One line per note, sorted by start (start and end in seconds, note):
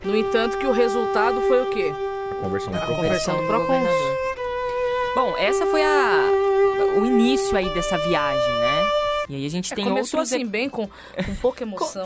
0.03 2.72 G4
2.72 3.27 D#5
3.27 4.36 C5
4.36 5.45 B4
5.45 7.62 G4
7.62 9.25 D5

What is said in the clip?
No entanto, que o resultado foi o quê? A conversão do A Procon. conversão do Procons. governador. Bom, essa foi a o início aí dessa viagem, né? E aí a gente É, tem começou outros assim bem, com, com pouca Co- emoção.